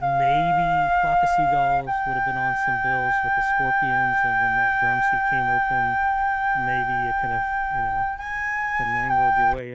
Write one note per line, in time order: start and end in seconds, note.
0.00 1.82 F5
1.85 8.18 G5
8.18 9.09 G#5
9.09 9.54 G5